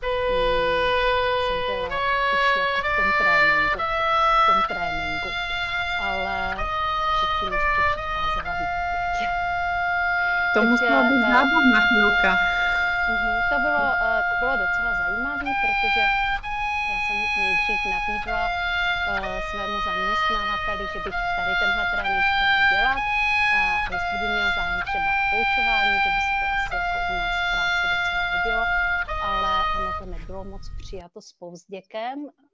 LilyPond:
\new Staff \with { instrumentName = "oboe" } { \time 4/4 \tempo 4 = 64 b'2 cis''4 d''4 | e''4 f''2 dis''4 | d''8 dis''8 f''2.~ | f''1~ |
f''8 g''4 gis''2 f''8~ | f''8 dis''2 f''4 g''8~ | g''8 gis''4 f''4 g''4.~ | g''8 f''2~ f''8 dis''4 | }